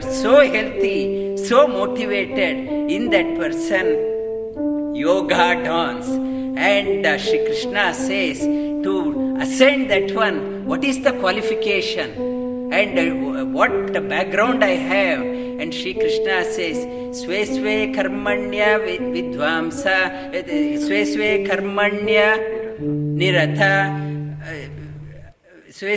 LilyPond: \new Staff \with { instrumentName = "tuba" } { \time 4/4 \tempo 4 = 79 c'4 g4 b4 c'8 d'8 | e'4 a4 d'4 b4 | c'4 g8 a8 b8 c'8 d'4 | c'4 g4 c'8 b8 a4 |
b4 c'4 g4 c'4 | b4 a4 b4 c'4 | b8 a8 b4 cis'4 d'4 | g4 a4 d2 | }